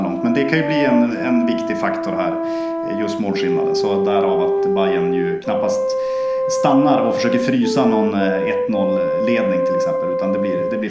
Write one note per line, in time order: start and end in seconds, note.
0.00 0.54 E4
0.54 1.06 D4
1.06 3.24 E4
3.25 5.43 G4
5.43 7.61 C5
7.61 8.15 A4
8.17 8.70 B4
8.70 10.88 C5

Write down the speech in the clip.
långt. Men det kan ju bli en, en viktig faktor här, just målskillnaden. Så därav att Bayern ju knappast stannar och försöker frysa någon eh, 1-0 ledning till exempel. Utan det blir, det blir